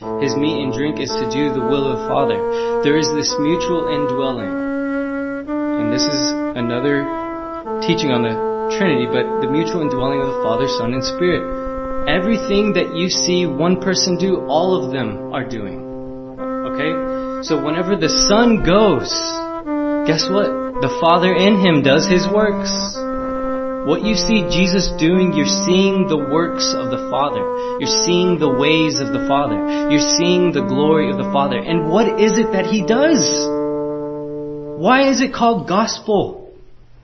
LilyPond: \new Staff \with { instrumentName = "bassoon" } { \time 4/4 \tempo 4 = 55 a,4 a4 ais4 b4 | cis'4 d'4 e'4 a4~ | a4 b4 c'2 | c2. c'4 |
e'8 c'8 f'8 e'8 d'8 c'8 b4 | g4 c'4 f4 g4 | c'4 b8 a8 b8 cis'8 d'4 | g4 a4 d2 | }